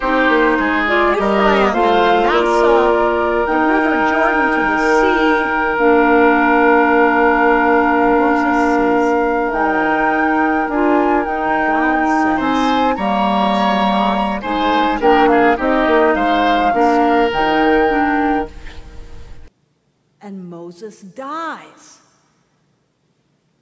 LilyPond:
<<
  \new Staff \with { instrumentName = "flute" } { \time 4/4 \tempo 4 = 104 c''4. d''8 dis''4 f''4 | d''2 g''2~ | g''2 f''2~ | f''1~ |
f''8 g''2 gis''4 g''8~ | g''4. gis''4 ais''4.~ | ais''4 gis''4 g''8 f''8 dis''4 | f''2 g''2 | }
  \new Staff \with { instrumentName = "oboe" } { \time 4/4 g'4 gis'4 ais'4 c''4 | ais'1~ | ais'1~ | ais'1~ |
ais'1~ | ais'4. c''4 cis''4.~ | cis''4 c''4 ais'8 gis'8 g'4 | c''4 ais'2. | }
  \new Staff \with { instrumentName = "clarinet" } { \time 4/4 dis'4. f'8 g'4 f'4~ | f'2 dis'2~ | dis'2 d'2~ | d'1~ |
d'8 dis'2 f'4 dis'8~ | dis'2~ dis'8 ais4.~ | ais4 dis'4 d'4 dis'4~ | dis'4 d'4 dis'4 d'4 | }
  \new Staff \with { instrumentName = "bassoon" } { \time 4/4 c'8 ais8 gis4 g4 a4 | ais2 dis'2 | dis2 ais2~ | ais1~ |
ais8 dis'2 d'4 dis'8~ | dis'4. c'4 g4.~ | g4 gis4 ais4 c'8 ais8 | gis4 ais4 dis2 | }
>>